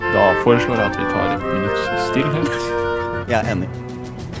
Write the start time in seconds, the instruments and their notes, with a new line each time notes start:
0.00 clarinet F4, bassoon F4, oboe A4, flute C5
0.23 bassoon D#4, clarinet G4
0.44 bassoon D4, clarinet F4, oboe B4, flute G5
0.67 bassoon C4, clarinet D#4, oboe C5
0.91 bassoon B3, clarinet D4, oboe D5
1.15 flute F5
1.38 bassoon C4, clarinet G4, oboe C5, flute D#5
1.65 bassoon A#3
1.85 bassoon A3, clarinet F4, flute F5
2.09 flute D#5
2.32 bassoon A#3, oboe A#4, flute D5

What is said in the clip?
Da foreslår jeg at vi tar et minutts stillhet. Jeg er enig.